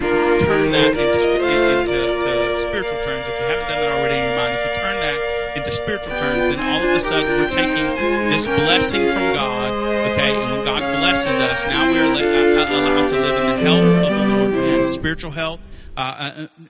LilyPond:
<<
  \new Staff \with { instrumentName = "violin" } { \time 4/4 \tempo 4 = 128 ais'4. c''8 d''8 dis''8 f''4 | d''2 f''2~ | f''1~ | f''4 g''4 gis''4 g''4~ |
g''4 gis''4 g''4 f''4 | dis''2. f''4 | g''2 f''2 | e''4 d''2 c''4 | }
  \new Staff \with { instrumentName = "violin" } { \time 4/4 f'4 g'8 a'8 ais'4 c''4 | ais'2 d''2~ | d''1~ | d''2 c''4 ais'4 |
c''2 ais'4 gis'8 ais'8 | c''2. cis''4~ | cis''4 c''8 ais'8 a'4 g'4~ | g'4 a'4 g'2 | }
  \new Staff \with { instrumentName = "viola" } { \time 4/4 d'4 dis'4 f'2~ | f'2 ais'2~ | ais'1~ | ais'4 g'8 f'8 dis'8 f'8 g'8 f'8 |
dis'4 f'8 dis'8 cis'8 dis'8 f'8 fis'8 | gis'1 | ais'4 e'4 f'4 d'4 | c'4. b16 a16 b4 e'4 | }
  \new Staff \with { instrumentName = "cello" } { \time 4/4 ais4 dis4 ais4 a4 | ais1~ | ais1~ | ais4 b4 c'8 d'8 dis'8 d'8 |
c'8 ais8 gis4 ais8 c'8 cis'4 | gis2. cis'4 | c'8 ais8 c'4 d'4 b4 | c'4 f4 g4 c4 | }
>>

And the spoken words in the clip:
turn that into into to spiritual terms, if you haven't done that already in your mind, if you turn that into spiritual terms, then all of a sudden we're taking this blessing from God. Okay, and when God blesses us, now we are allowed to live in the health of the Lord. Man, spiritual health, uh, uh, uh,